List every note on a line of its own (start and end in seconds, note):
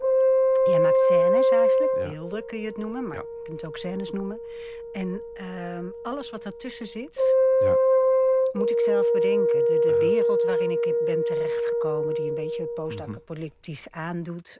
0.00 2.09 C5
2.09 7.15 A#4
7.16 8.55 C5
8.55 13.26 A#4